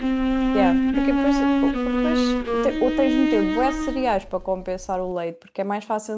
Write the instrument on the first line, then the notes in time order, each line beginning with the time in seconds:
viola
0.00 C4
0.93 C#4
1.73 B3
2.46 A#3
2.69 D#4